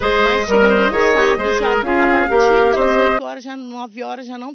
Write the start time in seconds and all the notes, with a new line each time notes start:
0.00 G#3 G#4 C5 D#5
0.47 G3 A#4
0.69 C5
0.91 D#3 G#4 C#5
1.16 G4
1.37 G#3 G#4 C5
1.61 A#4
1.82 C#4 F4 G#4 F5
2.27 A#3 G4 A#4
2.75 C4 C5 D#5